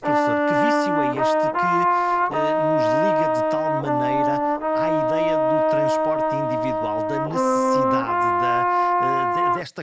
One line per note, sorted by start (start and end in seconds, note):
0.03 1.16 D4
1.16 1.54 D#4
1.54 2.31 F4
2.32 3.84 D#4
3.84 4.60 D4
4.60 7.29 D#4
7.33 8.06 C4
8.06 9.60 F4